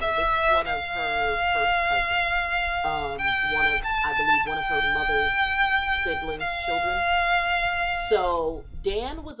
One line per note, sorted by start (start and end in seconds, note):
0.00 0.64 E5
0.65 3.17 F5
3.17 3.81 G5
3.83 4.46 A5
4.46 6.37 G5
6.39 8.31 F5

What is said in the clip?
Now, this is one of her first cousins, um, one of, I believe, one of her mother's siblings' children. So Dan was